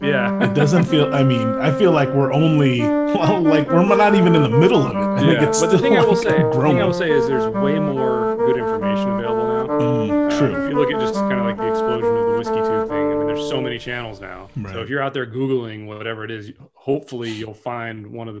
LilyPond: \new Staff \with { instrumentName = "bassoon" } { \time 4/4 \tempo 4 = 140 g2 c'2~ | c'2~ c'8 d'4 dis'8 | d'8 c'8 ais8 a4 ais8 gis8 g8~ | g8 a4 ais4 dis4 f8~ |
f8 ais8 a8 g4 a4 ais8 | a8 g4 a4 d4 d'8~ | d'8 cis'8 b8 a8 g4 a4 | ais4 a4 d2 | }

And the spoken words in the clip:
Yeah. it doesn't feel i mean i feel like we're only well, like we're not even in the middle of it I think yeah. it's But the thing I will like, say, the thing I will say is there's way more good information available now. Mm, Uh, true if you look at just kind of like the explosion of the whiskey tube thing, I mean, mean, there's so many channels now. Right. So if you're out there Googling whatever it is, hopefully you'll find one of the